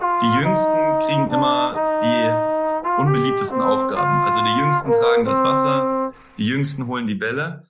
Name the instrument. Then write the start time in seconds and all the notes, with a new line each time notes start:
trombone
0.00 F4
0.43 D#4
1.29 D4
1.74 D#4
2.84 F4
3.06 G4
3.50 C4
3.95 F4
4.84 A#3
5.24 C4